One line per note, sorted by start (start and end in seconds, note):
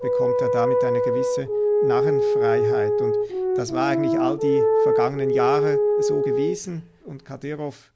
0.00 1.45 B4
1.45 3.28 G#4
3.29 3.66 F#4
3.68 4.37 E4
4.37 5.11 A4
5.13 6.59 G#4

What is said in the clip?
bekommt er damit eine gewisse Narrenfreiheit. Und das war eigentlich all die vergangenen Jahre so gewesen. Und Kadyrov